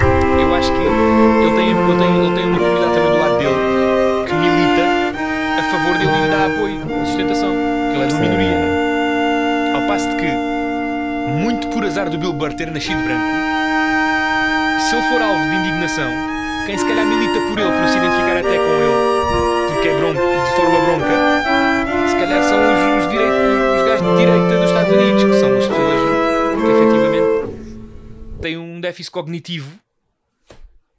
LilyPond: <<
  \new Staff \with { instrumentName = "violin" } { \time 4/4 \tempo 4 = 70 c''2. d''4 | dis''4 f''4 g''2 | f''1~ | f''2. g''4~ |
g''2. gis''8 ais''8~ | ais''8 gis''4 ais''2 a''8~ | a''8 g''4 f''4. e''4 | d''2 e''4 c''4 | }
  \new Staff \with { instrumentName = "saxophone" } { \time 4/4 g'4 a'2 ais'4 | c''4 ais'2.~ | ais'1~ | ais'1~ |
ais'1~ | ais'8 dis''4 d''2 c''8~ | c''8 d''8 e''4 d''4. c''8~ | c''4 b'8 c''8 b'4 a'4 | }
  \new Staff \with { instrumentName = "clarinet" } { \time 4/4 e'2 f'2 | g'4 f'4 dis'2 | d'1~ | d'2. dis'4~ |
dis'2.~ dis'8 f'8~ | f'8 dis'8 f'8 g'4 f'8 g'8 f'8 | e'8 d'8 e'8 f'8 d'4 g'4 | a'4 g'4 e'2 | }
  \new Staff \with { instrumentName = "double bass" } { \time 4/4 c'4 a4 f4 ais4 | c'4 d'4 dis'4 dis4 | ais1~ | ais2. dis'4~ |
dis'2.~ dis'8 d'8~ | d'8 c'4 ais4. e'8 f'8~ | f'8 b8 cis'8 d'8 b4 c'4 | f4 g4 gis4 a4 | }
>>